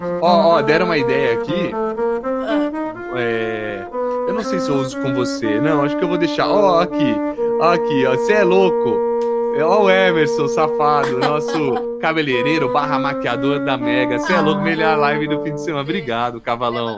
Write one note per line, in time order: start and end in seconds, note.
0.00 0.22 F3
0.24 0.48 G3
0.48 0.96 A3
0.96 1.46 A#3
1.46 1.70 F3
1.70 1.94 A3
1.95 2.20 A#3
2.22 2.46 C4
2.48 2.71 D4
2.71 2.94 D#4
2.94 3.90 F4
3.90 4.39 B3
4.42 4.90 C4
4.90 5.39 C#4
5.42 6.39 D4
6.39 6.88 D3
6.88 7.35 D4
7.35 12.27 A#3
12.30 12.78 B3
12.78 13.27 C4
13.30 13.78 C#4
13.78 14.27 D4
14.27 14.74 G3
14.74 15.22 A3
15.22 15.71 D3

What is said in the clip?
ó, ó, deram uma ideia aqui. Ah. É, Eu não sei se eu uso com você. Não, acho que eu vou deixar. Ó, oh, aqui. Ó, aqui, ó. Você é louco. Ó o Emerson, safado, nosso cabeleireiro barra maquiador da Mega. Você é louco, melhor live do fim de semana. Obrigado, cavalão.